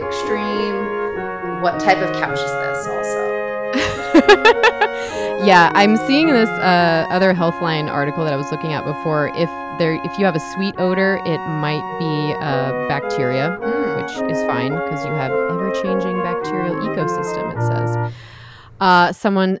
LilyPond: <<
  \new Staff \with { instrumentName = "trumpet" } { \time 4/4 \tempo 4 = 106 cis''2. dis''4 | f''4 dis''2 f''4 | fis''4 gis''4 fis''4 f''4 | ais''4 gis''2.~ |
gis''2. ais''4~ | ais''2 dis''4 f''4 | fis''4 dis''4 f''4. dis''8 | cis''4 c''8 cis''16 dis''16 c''4 ais'4 | }
  \new Staff \with { instrumentName = "horn" } { \time 4/4 gis'4 ais'2~ ais'8 c''8 | cis''4 c''2 cis''4~ | cis''4 c''4 ais'8 c''8 cis''4~ | cis''1~ |
cis''1~ | cis''4 ais'4 b'2 | ais'4 gis'4. ais'8 c''4~ | c''8 ais'4 a'16 g'16 a'4 f'4 | }
  \new Staff \with { instrumentName = "trombone" } { \time 4/4 f'2 fis'2 | gis'1 | ais'4 dis'8 f'8 fis'4 gis'4 | fis'4 f'2.~ |
f'2. fis'4~ | fis'2. gis'4 | cis'4 dis'4 cis'4 c'4 | cis'8 f'8 fis'8 c'8 f'8 dis'8 d'4 | }
  \new Staff \with { instrumentName = "tuba" } { \time 4/4 cis'8 b8 ais8 gis8 fis8 f8 dis4 | cis4 gis2 cis'8 c'8 | ais4 gis4 dis4 f4 | fis4 cis'2.~ |
cis'2. fis4~ | fis2 b4 gis4 | ais4 c'4 cis'4 a4 | ais4 dis4 f4 ais,4 | }
>>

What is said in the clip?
extreme. What type of couch is this? Also. yeah, I'm seeing this uh, other Healthline article that I was looking at before. If there, if you have a sweet odor, it might be uh, bacteria, mm. which is fine because you have ever-changing bacterial ecosystem. It says. Uh, someone